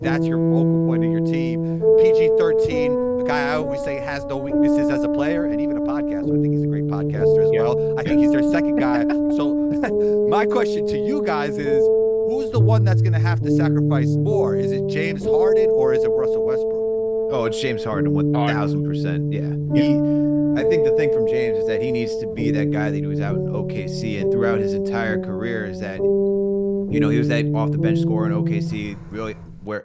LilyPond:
\new Staff \with { instrumentName = "tuba" } { \time 4/4 \tempo 4 = 67 e2 a4 b4 | cis'4 d'2 d4 | a4 d'2 gis4~ | gis4 a4 a,4 d4 |
g4 a2. | d2 d'4 a4~ | a4 d4 fis4 g4 | fis4 g4 d4 e4 | }